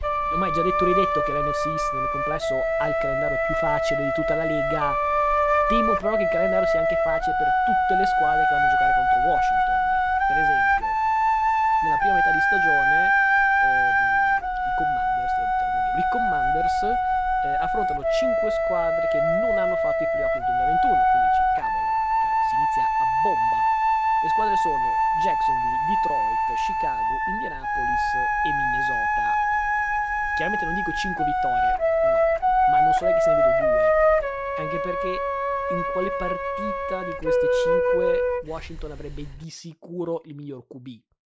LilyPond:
\new Staff \with { instrumentName = "flute" } { \time 4/4 \tempo 4 = 50 d''2 e''2 | d''4 e''4 fis''2~ | fis''8 g''8 a''4 g''2 | fis''2. e''4~ |
e''4 fis''4 a''2~ | a''2. gis''4~ | gis''2 fis''8 e''8 fis''8 e''8 | dis''8 cis''2~ cis''8 b'4 | }